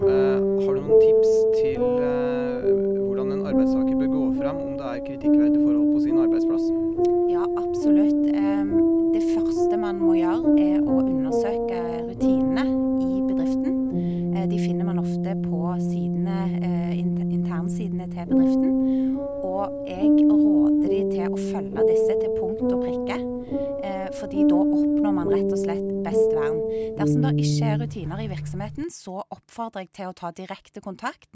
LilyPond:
\new Staff \with { instrumentName = "tuba" } { \time 4/4 \tempo 4 = 69 g4 a4 b4 g4 | c'4 cis'4 d'4 e'4 | f'4 d'4 e'4 f'8 e'8 | d'8 c'8 ais4 c'2 |
f1~ | f4 c'4 cis'4 d'4 | g4 a4 b4 cis'4 | d'4 g4 a4 d4 | }